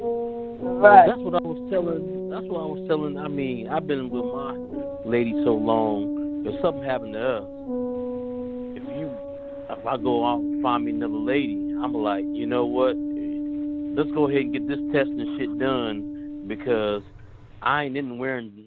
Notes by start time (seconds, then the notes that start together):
0.00 A#3
0.61 B3
1.76 F#3
4.10 B3
4.72 C#4
5.28 D4
6.49 C#4
7.66 B3
8.83 C#4
9.98 D4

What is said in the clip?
Well, that's what I was telling. That's what I was telling. I mean, I've been with my lady so long. If something happened to us, if you, if I go out and find me another lady, I'm like, you know what? Let's go ahead and get this test and shit done because I ain't into wearing.